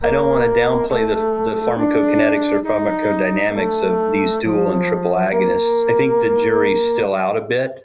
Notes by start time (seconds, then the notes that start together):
0.01 A#3
0.89 A3
1.76 D4
2.63 D#4
3.54 A3
4.44 F3
5.30 A#3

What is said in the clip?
I don't want to downplay the, the pharmacokinetics or pharmacodynamics of these dual and triple agonists. I think the jury's still out a bit.